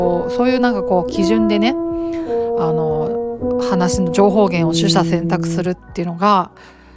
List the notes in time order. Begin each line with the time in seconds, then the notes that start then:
0.00 B3
1.13 E4
2.26 A#3
3.41 B3
4.54 E3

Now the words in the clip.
をそういうなんかこう基準でねあの話の情報源を取捨選択するっていうのが